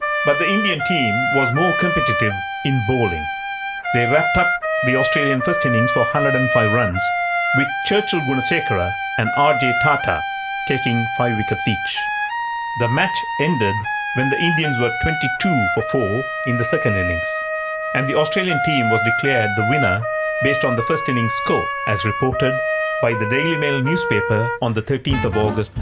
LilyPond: \new Staff \with { instrumentName = "trumpet" } { \time 4/4 \tempo 4 = 78 d''4 f''4 d''4 g''4~ | g''4 f''4 dis''4 d''4 | dis''4 f''4 g''2 | f''4 g''2~ g''8 gis''8 |
ais''2 gis''4 fis''4 | f''8 dis''2.~ dis''8 | f''4 fis''8 f''8 dis''4 cis''4~ | cis''4 dis''4 b'4 ais'4 | }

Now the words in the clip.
But the Indian team was more competitive in bowling. They wrapped up the Australian first innings for 105 runs, with Churchill Gunasekara and RJ Tata taking five wickets each. The match ended when the Indians were 22 for 4 in the second innings, and the Australian team was declared the winner based on the first innings score, as reported by the Daily Mail newspaper on the 13th of August.